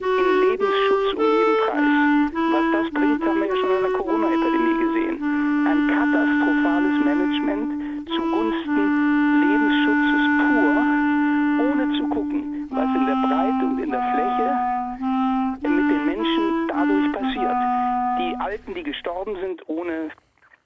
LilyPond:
\new Staff \with { instrumentName = "clarinet" } { \time 4/4 \tempo 4 = 104 fis'4 g'4 a'4 d'4 | e'4 d'8 e'8 fis'4 e'4~ | e'4 d'2.~ | d'2 e'4 d'4~ |
d'1~ | d'2 c'2 | b2 c'4 d'4 | e'4 d'8. c'16 b2 | }